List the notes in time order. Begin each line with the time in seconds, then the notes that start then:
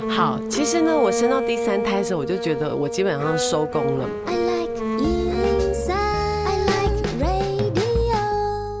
0.00 A3
0.56 A#3
3.23 B3
3.72 A#3
4.01 G#3
4.29 A#3
4.78 A3
5.33 A#3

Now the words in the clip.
好，其实呢，我生到第三胎的时候，我就觉得我基本上收工了嘛。I like 103, I like radio。